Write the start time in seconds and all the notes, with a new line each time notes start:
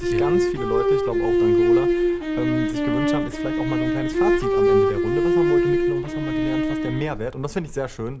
0.00 F4
0.56 G4
1.11 F4
2.20 D#4
2.74 D4
3.32 D#4
4.14 F4
4.40 G4
4.93 F4
6.06 D#4